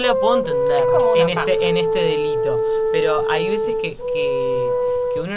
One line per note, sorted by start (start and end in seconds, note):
0.00 0.43 C5
0.43 1.32 B4
1.33 3.97 A4
3.99 5.27 B4